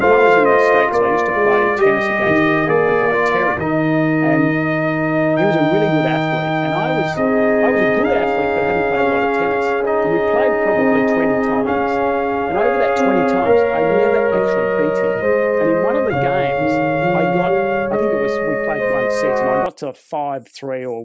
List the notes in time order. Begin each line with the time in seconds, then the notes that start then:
0.00 A3 F4 C5 F5
0.45 D#5
0.89 A#3 A#4 D5
1.34 G#3
1.77 G3 G4 D#5
2.26 D#3
2.66 A#3 G#4 D5
3.12 F4
3.57 D#3 D#4 D#5
5.36 G5
7.15 C4 G#4 D#5
8.04 C#4 F5
8.93 C#4
9.84 D#4 D#5
10.75 C4
11.63 C#4 F5
12.53 G#4 C#5
12.97 C4
13.45 A#3 A#4
13.87 G#3
14.31 F#3 D#5
15.21 G#3 G#4 C5
16.09 C#3 C#5 F5
16.57 D#3
17.01 F3
17.46 G3
17.89 G#3 D#5
18.78 C5
19.25 F#4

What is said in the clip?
When I was in the States, I used to play tennis against a, a, guy, Terry, and he was a really good athlete. And I was I was a good athlete, but hadn't played a lot of tennis. And we played probably 20 times. And over that 20 times, I never actually beat him. Hmm. And in one of the games, I got I think it was we played one set and I got to five three or